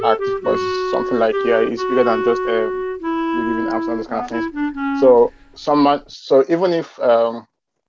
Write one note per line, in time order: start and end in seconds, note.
0.00 0.18 A4
0.18 0.40 G4
0.41 1.26 F#4
1.29 1.72 G4
1.75 2.99 F#4
2.99 4.06 E4
4.07 4.28 B3
4.29 4.50 E4
4.51 4.71 D4
4.71 5.14 C#4